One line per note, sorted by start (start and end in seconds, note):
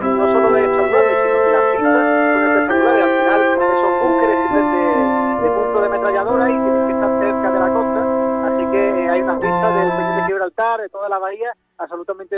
0.00 0.46 C4
0.00 0.90 E4
0.00 0.91 G4
0.00 1.81 E5
0.47 0.89 B3
0.89 1.78 A3
0.89 2.67 A4
0.89 1.81 C5
1.78 2.68 D4
1.78 2.70 D5
1.78 2.69 F5
2.67 3.56 E4
2.67 3.57 G4
2.67 4.49 C5
2.67 3.58 G5
3.56 4.01 F4
3.56 6.27 F4
3.56 5.38 A5
4.03 4.48 E4
4.50 4.92 D4
4.50 6.28 D5
4.92 5.37 C4
5.38 6.28 A#3
5.38 9.41 G5
6.27 9.41 C4
6.27 9.40 E4
6.27 10.29 C5
9.41 10.29 F3
9.41 9.86 F4
9.41 10.29 A5
9.86 10.29 E4